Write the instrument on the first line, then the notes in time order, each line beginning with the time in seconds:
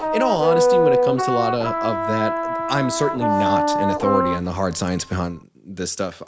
trombone
0.00 D#4
0.38 B3
1.17 F#4
1.63 E4
3.19 D4
4.01 C4